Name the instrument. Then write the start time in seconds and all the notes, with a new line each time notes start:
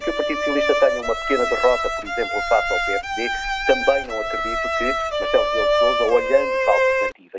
violin
0.00 D5
1.02 E5
2.06 F5
3.02 G5
4.09 E5
5.11 D5
6.09 C5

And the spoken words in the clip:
que o Partido Socialista tenha uma pequena derrota, por exemplo, face ao PSD, também não acredito que Marcelo Rebelo de Sousa, olhando para a alternativa,